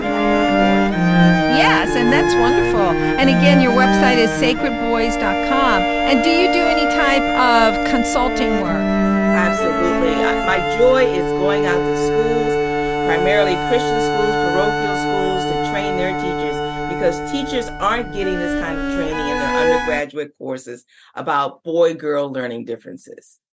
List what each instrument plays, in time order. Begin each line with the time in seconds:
0.00 cello G#3, viola D4, violin A#4 F5
0.48 cello G3
0.90 cello F3, viola D#4, violin G5
1.38 cello D#3
1.82 cello D3, viola F4, violin G#5
2.27 cello A#2
2.75 cello D#3, violin G5
3.20 cello F3, viola D#4
3.43 viola D4
3.65 cello G3, viola D#4
4.12 cello D#3
4.54 cello A#3, viola D4, violin F5
8.19 cello A3
8.64 cello G3, violin E5
9.56 cello A3, viola C#4, violin A4
10.02 violin F5
10.46 cello D3, viola D4
10.96 violin F#5
18.21 cello D4
18.65 cello C#4
19.11 cello B3, violin B4 G#5